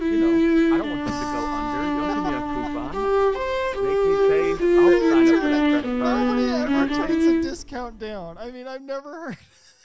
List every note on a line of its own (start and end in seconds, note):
0.00 0.83 E4
0.83 2.91 D4
2.93 3.34 G4
3.34 3.73 C5
3.73 4.57 G4
4.59 5.01 F4
5.01 5.41 E4
5.41 5.83 D4
5.83 6.66 B3
6.66 6.87 C#4
6.88 7.07 D4
7.07 7.49 E4